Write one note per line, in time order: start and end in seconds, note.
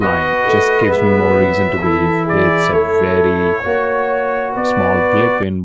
0.00 0.46 B3
0.00 0.86 F#4
0.00 1.82 B4
0.00 0.91 D#5
0.46 0.90 A3
0.86 1.35 G#3
0.86 1.77 B3
0.86 2.27 E5
1.39 1.81 F#3
1.81 2.70 E3
1.81 3.63 E4
1.81 2.24 A4
2.24 2.70 G#4
2.24 2.72 D5
2.70 3.61 A3
2.70 3.61 A4
2.70 4.54 C#5
3.61 4.55 A#3
3.61 5.43 F#4
3.61 4.52 C#5
4.53 5.43 B3
4.53 5.43 B4
4.53 5.43 D5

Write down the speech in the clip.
line just gives me more reason to believe it's a very small blip in